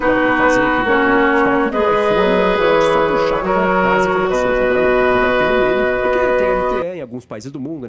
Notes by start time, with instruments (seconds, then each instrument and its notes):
0.00 bassoon B3, clarinet D#4, oboe F#4, flute B4
0.84 bassoon A#3, clarinet C#4, flute C#5
1.71 bassoon G#3, clarinet G#4, oboe B4, flute D#5
2.16 bassoon F#3
2.57 bassoon E3, flute C#5
3.41 bassoon F#3, clarinet F#4, oboe A#4
4.28 bassoon B2, oboe B4, flute D#5
6.02 bassoon B3